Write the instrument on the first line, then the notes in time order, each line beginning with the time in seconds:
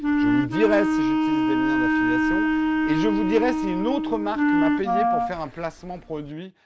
clarinet
0.00 D4
0.48 D#4
4.33 D4
4.83 A#3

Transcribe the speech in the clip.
Je vous dirai si j'utilise des liens d'affiliation. Et je vous dirai si une autre marque m'a payé pour faire un placement produit